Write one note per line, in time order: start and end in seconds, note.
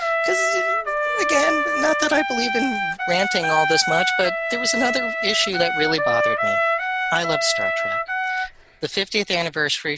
0.00 0.85 E5
0.85 2.10 D5
2.10 2.95 G5
2.98 3.41 F#5
3.42 3.82 G5
3.82 4.24 F#5
4.24 5.52 E5
5.53 5.95 F#5
5.97 6.37 D5
6.37 6.78 E5
6.78 7.21 F#5
7.22 8.07 E5
8.07 8.50 F#5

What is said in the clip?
because again, not that I believe in ranting all this much, but there was another issue that really bothered me. I love Star Trek. The 50th anniversary